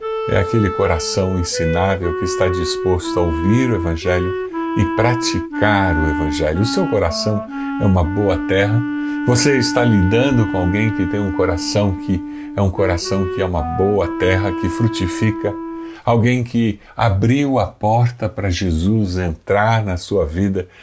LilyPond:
\new Staff \with { instrumentName = "clarinet" } { \time 4/4 \tempo 4 = 120 a'2. b'4 | fis'2 e'2 | fis'4 e'2 d'4~ | d'4 cis'4 a4 cis'4 |
d'1~ | d'1~ | d'4. e'8 fis'4 b4 | e'1 | }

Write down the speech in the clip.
é aquele coração ensinável que está disposto a ouvir o Evangelho e praticar o Evangelho. O seu coração é uma boa terra. Você está lidando com alguém que tem um coração que é um coração que é uma boa terra, que frutifica. Alguém que abriu a porta para Jesus entrar na sua vida,